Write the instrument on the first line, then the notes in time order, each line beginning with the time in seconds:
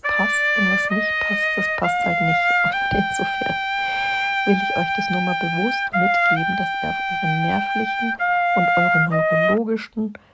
trumpet
0.03 D5
0.89 D#5
1.83 F5
2.72 G5
5.92 F5
6.36 G5
8.19 F5
9.10 D#5